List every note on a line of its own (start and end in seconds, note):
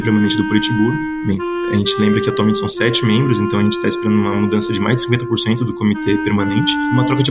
0.00 1.34 D#4
1.36 1.81 F4
1.82 2.73 G4
2.73 5.91 F4
5.91 6.36 D#4
6.36 7.26 D4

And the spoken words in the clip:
Permanente do Politburo. Bem, a gente lembra que atualmente são sete membros, então a gente está esperando uma mudança de mais de 50% do Comitê Permanente e uma troca de